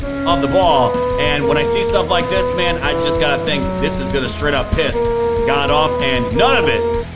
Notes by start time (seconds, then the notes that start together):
0.00 C#4
0.66 B3
1.39 A#3
2.06 B3
2.80 E3
3.50 F#3
4.22 G#3
4.91 A#3
5.61 B3
6.33 A#3